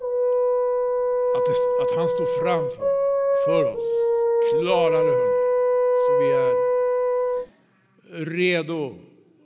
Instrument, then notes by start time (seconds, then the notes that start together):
horn
0.00 B4
2.78 C#5
3.73 A#4
4.66 B4